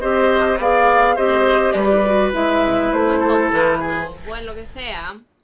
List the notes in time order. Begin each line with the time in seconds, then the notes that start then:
0.00 C4 G4 C5 D#5
0.58 B3 G#4 D5 F5
1.15 C4 G4 C5 D#5
1.72 G3 B4 D5
2.05 F#4
2.32 G#3 E4 E5
2.92 A3 C5
3.19 A4
3.52 E3 B4
3.80 G#4